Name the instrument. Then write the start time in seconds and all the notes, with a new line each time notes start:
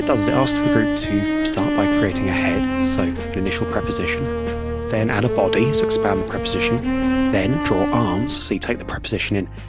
viola
0.00 D4
1.01 D#4
1.56 D4
2.10 C4
3.16 A#3
5.25 A3
6.32 A#3
6.83 C4
7.34 D4